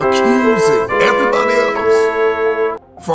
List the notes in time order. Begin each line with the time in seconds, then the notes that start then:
0.00 C4 E4 G4 C5
0.43 A3 A4
0.88 G#3 F4 B4 D5
1.32 E4 E5
1.75 A3 A4 C#5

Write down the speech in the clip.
accusing everybody else for